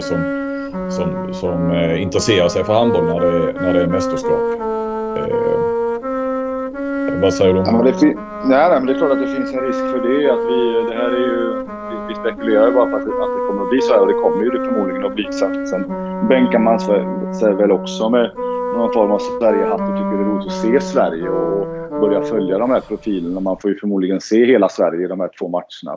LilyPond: \new Staff \with { instrumentName = "bassoon" } { \time 4/4 \tempo 4 = 85 cis'4 fis4 cis4 gis4 | ais8 c'8 cis'8 c'8 ais8 a4 ais8~ | ais8 c'4 cis'4 fis4 gis8~ | gis8 cis'4 c'4 ais4 c'8~ |
c'8 gis4 cis'4 b4 ais8~ | ais8 c'4 cis'4 fis4.~ | fis2 b4. a8 | g4 fis4 e4 d4 | }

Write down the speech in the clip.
som, som, som eh, intresserar sig för handboll när det är, när det är mästerskap. Eh, vad säger du? Ja, det, nej, nej, men det är klart att det finns en risk för det. Att vi, det här är ju, vi, vi spekulerar bara på att, att det kommer att bli så här och det kommer ju det förmodligen att bli. Sen, sen bänkar man sig väl också med någon form av Sverigehatt och tycker det är roligt att se Sverige och, och börja följa de här profilerna. Man får ju förmodligen se hela Sverige i de här två matcherna.